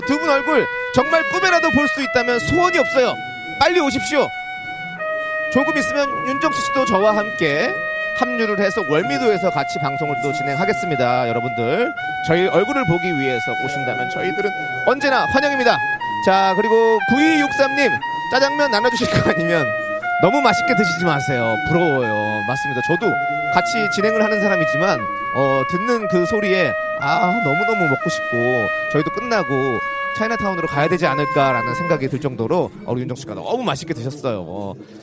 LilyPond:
\new Staff \with { instrumentName = "trumpet" } { \time 4/4 \tempo 4 = 60 b'4 cis''8 dis''8 e''4 fis''4~ | fis''4 dis''4 cis''4 dis''4~ | dis''4 f''2. | fis''2. gis''4 |
ais''4 g''8 gis''8 ais''4 dis''4 | f''4 fis''4 gis''4 f''4 | dis''4 cis''4 dis''4 f''4 | dis''4 cis''2 c''4 | }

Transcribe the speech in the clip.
두 분 얼굴 정말 꿈에라도 볼 수 있다면 소원이 없어요. 빨리 오십시오. 조금 있으면 윤정수 씨도 저와 함께 합류를 해서 월미도에서 같이 방송을 또 진행하겠습니다. 여러분들 저희 얼굴을 보기 위해서 오신다면 저희들은 언제나 환영입니다. 자 그리고 9263님 짜장면 나눠주실 거 아니면 너무 맛있게 드시지 마세요. 부러워요. 맞습니다. 저도 같이 진행을 하는 사람이지만 어, 듣는 그 소리에 아 너무 너무 먹고 싶고 저희도 끝나고 차이나타운으로 가야 되지 않을까라는 생각이 들 정도로 어, 윤정 씨가 너무 맛있게 드셨어요.